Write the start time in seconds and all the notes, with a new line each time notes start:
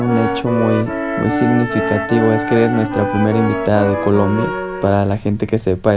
0.00 C#4 C#5 F#5
0.07 A#3
0.43 B3 F#4 B4 D5
0.82 C#4 E4 A4 E5
1.23 D4 F#5
1.65 A3 C#4 E5
2.06 D3 D4 F#5
2.48 D4
2.71 C#4
2.89 B3 B4 G5
3.26 A#3 C#4 C#5 F#5
3.50 E5
3.71 B3 D4 F#4 D5
3.91 E4 G#4
4.11 F#3 F#4 A#4 C#5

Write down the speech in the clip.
un hecho muy, muy significativo es que eres nuestra primera invitada de Colombia. Para la gente que sepa,